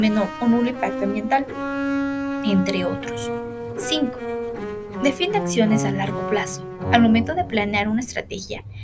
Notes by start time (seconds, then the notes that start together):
0.00 D#4
0.73 C4
1.51 C#4
3.01 A#3
3.81 B3
4.17 A#3
4.57 G#3
4.93 F#3
5.32 F3
5.68 C#3
6.07 F#3
6.83 F#2